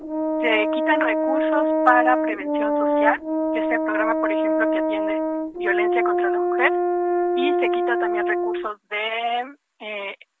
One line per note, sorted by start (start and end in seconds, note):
0.00 2.37 D#4
2.38 3.17 D4
3.17 5.54 D#4
5.54 8.70 F4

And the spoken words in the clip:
se quitan recursos para prevención social, que es el programa, por ejemplo, que atiende violencia contra la mujer, y se quita también recursos de eh,